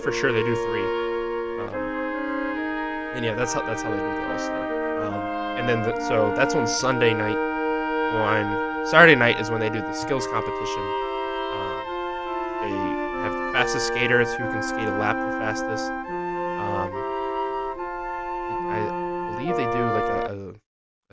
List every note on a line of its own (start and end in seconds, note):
0.00 1.69 A#3
0.00 1.69 F4
0.00 1.70 A#4
0.00 1.69 C#5
1.69 2.11 C4
1.69 5.92 D#4
1.69 3.38 G#4
1.69 2.55 C5
2.11 2.54 C#4
2.55 3.82 D#4
2.55 4.24 A#4
3.38 5.07 G4
3.83 4.24 D#3
4.24 4.66 C4
4.24 5.10 D#5
4.67 5.09 A#3
5.09 5.90 G#3
5.09 5.91 C5
5.09 6.79 F5
5.90 6.75 A#3
5.90 6.77 D4
5.90 10.13 A#4
6.77 9.31 D#3
6.77 10.13 D#4
6.77 10.16 G5
9.32 11.00 D#4
10.13 11.82 G4
10.13 12.70 C5
10.13 11.84 A#5
11.00 11.85 E4
11.84 14.37 F4
11.84 12.25 F4
11.84 13.52 A5
12.25 12.67 E4
12.68 13.10 D4
12.68 14.39 D5
13.11 13.53 C4
13.52 14.38 A#3
13.52 16.04 G5
14.37 16.07 C4
14.37 16.06 E4
14.37 19.46 C5
16.04 16.91 F3
16.04 16.91 F4
16.04 16.88 A5
16.90 17.76 E4
16.90 17.75 G4
16.90 17.75 A#5
17.75 20.28 F4
17.75 18.58 F4
17.75 19.43 A5
18.58 19.43 F3
19.43 20.28 A#3
19.43 20.28 D5
19.43 20.28 F5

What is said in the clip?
for sure they do three. Um, and yeah, that's how that's how they do their All Star. Um, and then the, so that's on Sunday night. On Saturday night is when they do the skills competition. Um, they have the fastest skaters who can skate a lap the fastest. Um, it, I believe they do like a, a,